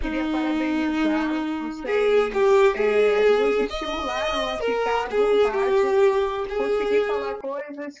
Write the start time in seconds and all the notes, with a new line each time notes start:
0.02 D#4
1.85 G#4
2.33 G4
2.77 G#4
3.70 D#5
4.60 A#4
5.11 G#4
5.53 G4
6.49 G#4